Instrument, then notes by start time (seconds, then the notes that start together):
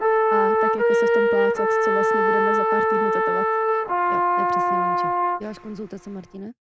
trombone
0.00 A4
0.78 A#4
1.55 A4
3.88 F4